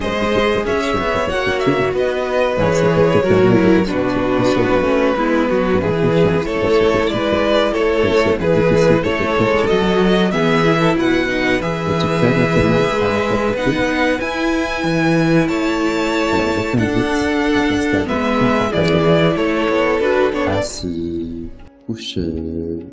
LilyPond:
<<
  \new Staff \with { instrumentName = "violin" } { \time 4/4 \tempo 4 = 93 dis''4 e''4 fis''8 e''8 dis''4 | cis''2 b'2~ | b'2 cis''4 d''4 | cis''4 b'4 cis''4 dis''4 |
e''4 fis''4 e''2~ | e''4 fis''4 gis''2 | a''2 fis''2 | e''4 d''4 cis''4 b'8 cis''16 d''16 | }
  \new Staff \with { instrumentName = "violin" } { \time 4/4 c''4 cis''2 b'4~ | b'4 ais'4 fis'2 | e'8 fis'8 gis'4 a'4 b'4 | a'4 gis'4 a'2 |
gis'8. a'16 b'2.~ | b'1 | cis''2 a'2 | b'4 gis'4 a'2 | }
  \new Staff \with { instrumentName = "viola" } { \time 4/4 gis'2 fis'2 | gis'4 fis'8 e'8 d'4. cis'8 | b4 e'2.~ | e'2. fis'4 |
b8 e'4 dis'8 gis'2~ | gis'4 dis'4 e'2~ | e'2 d'2 | b4 e'2 fis'8 d'8 | }
  \new Staff \with { instrumentName = "cello" } { \time 4/4 gis4 cis'8 b8 ais4 b4 | e4 fis4 b,4 b8 a8 | gis8 fis8 e4 a4 gis4 | a4 e4 a8 gis8 fis4 |
e4 b,4 e2 | gis4 b4 e'4 e4 | a2 d'2 | gis4 e4 a8 b8 d'8 b8 | }
>>